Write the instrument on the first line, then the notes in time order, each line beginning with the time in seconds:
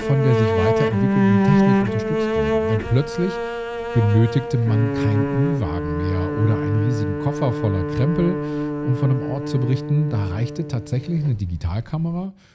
cello
0.00 A3
0.92 G3
1.86 A3
2.81 A#3
4.66 C#3
5.60 D3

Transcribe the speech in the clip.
von der sich weiterentwickelnden Technik unterstützt wurde. Denn plötzlich benötigte man kein Ü-Wagen mehr oder einen riesigen Koffer voller Krempel, um von einem Ort zu berichten. Da reichte tatsächlich eine Digitalkamera